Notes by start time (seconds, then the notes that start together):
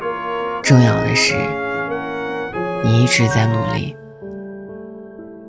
0.00 A#3 F4 A#4 C#5
0.64 C4 D#4 G#4 D#5
1.26 C#4 F5
1.87 A#3 A#4 F#5
2.52 F3 G#4 C#5 G#5
3.16 F#3 F#4 A#5
3.50 F4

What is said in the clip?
重要的是，你一直在努力。”